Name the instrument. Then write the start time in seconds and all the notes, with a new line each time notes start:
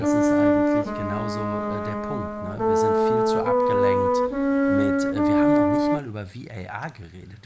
bassoon
0.00 D4
0.85 G#3
2.58 A3
3.42 B3
4.30 C#4
5.14 D4